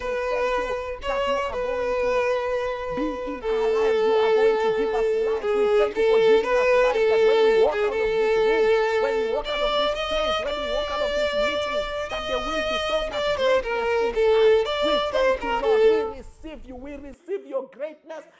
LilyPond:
\new Staff \with { instrumentName = "violin" } { \time 4/4 \tempo 4 = 119 b'2 cis''4 b'4~ | b'2~ b'8. a'4~ a'16~ | a'2~ a'8. gis'4 a'16~ | a'8. b'4 a'4. gis'8 a'16~ |
a'2~ a'8. d''4 dis''16~ | dis''8. d''2.~ d''16 | dis''2 d''8 c''8 ais'4 | a'4 d''4 c''8 ais'8 a'4 | }